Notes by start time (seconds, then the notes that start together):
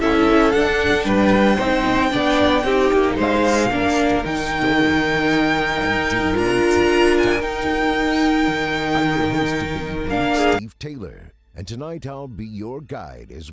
0.00 C#4 E4 A4 E5
0.51 D4 F#5
1.03 G3 B4 G5
1.55 C4 D#4 C5
2.10 B3 D4 D5
2.63 C4 D#4 G4
2.92 A#3
3.16 G#3 C5 F5
3.70 A#3 D4 A#4
4.24 D#3 D#4 G5
5.81 D#4
6.32 D4 F4 A#5
7.17 G#5
7.40 D#4 G5
8.47 D#3
10.07 A#3 D4 F5
10.35 G#4